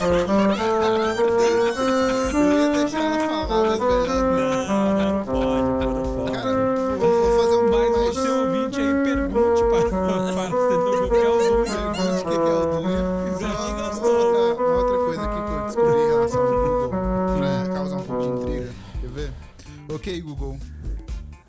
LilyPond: \new Staff \with { instrumentName = "bassoon" } { \time 4/4 \tempo 4 = 103 f8 g8 a4 ais4 c'4 | d'4 dis'4 a8 b8 c'4 | g4 c2 c'4 | ais2 c'4 cis'4 |
ais4 fis4 b4 ais4 | gis8 fis8 e4 fis4 gis4 | ais4 b4 gis4 ais4 | b4 fis2 b,4 | }